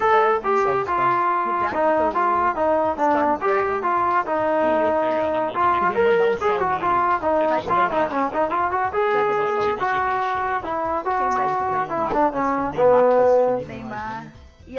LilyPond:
\new Staff \with { instrumentName = "trombone" } { \time 4/4 \tempo 4 = 141 a'4 g'4 f'2 | dis'4 f'4 dis'4 d'4 | g'4 f'4 dis'2~ | dis'4 f'4 ais'4 gis'8 fis'8 |
f'4 dis'4 f'8 dis'8 cis'8 dis'8 | f'8 fis'8 gis'2 fis'4~ | fis'4 e'4 fis'2 | e'8 d'8 cis'4 b2 | }